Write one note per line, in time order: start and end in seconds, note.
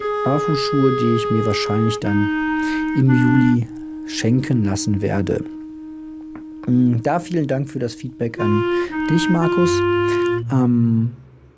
0.00 2.01 G#4
2.01 3.03 D#4
3.05 3.56 D4
3.56 8.36 D#4
8.36 8.87 F4
8.89 9.39 D#4
9.39 10.41 F4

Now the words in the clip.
Barfußschuhe, die ich mir wahrscheinlich dann im Juli schenken lassen werde. Mm, da vielen Dank für das Feedback an dich, Markus. Ähm,